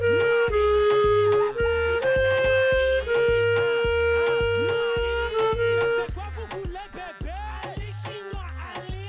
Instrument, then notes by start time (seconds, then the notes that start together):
clarinet
0.00 A#4
0.50 G#4
1.54 A#4
2.01 C5
3.05 A#4
5.31 A4
5.55 A#4